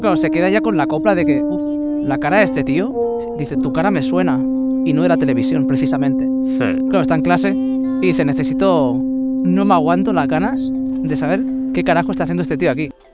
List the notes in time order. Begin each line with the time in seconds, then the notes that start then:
0.00 D#4
1.19 D4
2.35 C4
2.91 A#3
3.53 C4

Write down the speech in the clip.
claro, se queda ya con la copla de que, uff, la cara de este tío, dice, tu cara me suena. Y no de la televisión, precisamente. Sí. Claro, está en clase y dice, necesito no me aguanto las ganas de saber qué carajo está haciendo este tío aquí.